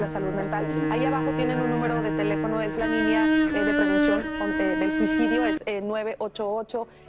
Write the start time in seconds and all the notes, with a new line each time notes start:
0.00 D#3
2.79 D#4
3.50 D4
4.21 D#4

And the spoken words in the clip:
la salud mental. Ahí abajo tienen un número de teléfono, es la línea eh, de prevención del suicidio, es 988,